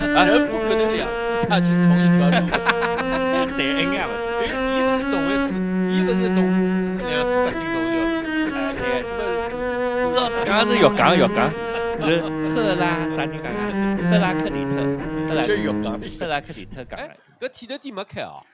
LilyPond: \new Staff \with { instrumentName = "cello" } { \time 4/4 \tempo 4 = 120 d'4 a4 ais4 f4~ | f4 ais4 c'4 cis'4 | ais4 c'4 cis'4 fis4~ | fis2 b4 e'4~ |
e'8 dis'8 cis'8 b8 ais4 b4~ | b8 ais8 gis4 fis8 gis8 ais4 | dis2. gis8 g8 | f8 dis8 cis4 dis4 gis,4 | }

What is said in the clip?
啊人不可能两次踏进同一条路的。对，恩也勿错。哎，伊勿是同一次，伊勿是同呃两次踏进同一条路了嘛？哎，对个，那么施老师讲的是浴缸，浴缸是赫拉啥人讲啊？赫拉克里特，嗯赫拉就浴缸，赫拉克里特讲哎的，搿剃头店没开哦？